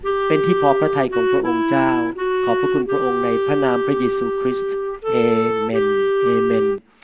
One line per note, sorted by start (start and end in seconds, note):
0.03 1.09 G4
1.09 1.42 F#4
1.42 2.13 E4
2.15 2.85 F#4
2.85 4.99 G4
5.02 5.71 A4
5.71 6.78 G4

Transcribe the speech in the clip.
เป็นที่พอพระทัยของพระองค์เจ้าขอบพระคุณพระองค์ในพระนามพระเยซูคริสต์ Amen Amen